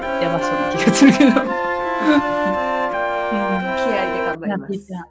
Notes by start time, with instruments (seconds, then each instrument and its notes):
0.00 cello C#4, trombone E4, horn C5, trumpet G5
0.39 cello D4, trombone F4
0.74 cello E4, trombone G4
1.09 cello C4, trombone E4
1.46 cello F4, trombone F4, trumpet A5
1.83 cello E4
2.18 cello D4, horn D5
2.54 cello C4
2.92 cello A#3, trumpet G5
3.60 cello C4, trombone E4, horn C5
3.99 horn A#4